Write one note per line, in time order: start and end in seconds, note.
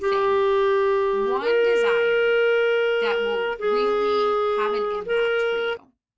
0.00 1.41 G4
1.41 3.58 A#4
3.58 5.03 G#4
5.05 5.77 A#4